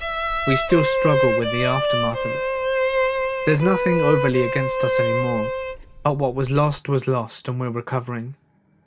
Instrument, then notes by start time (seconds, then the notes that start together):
violin
0.00 E5
0.69 C5
1.42 D5
2.13 C5
3.59 B4
4.31 C5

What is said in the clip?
We still struggle with the aftermath of it. There's nothing overly against us anymore, but what was lost was lost and we're recovering.